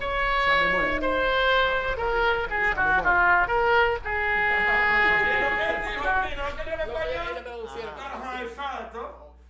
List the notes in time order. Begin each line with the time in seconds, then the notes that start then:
0.00 C#5
1.01 C5
1.97 A#4
2.50 G#4
2.76 F#4
3.03 F4
3.47 A#4
4.04 G#4
6.03 F#4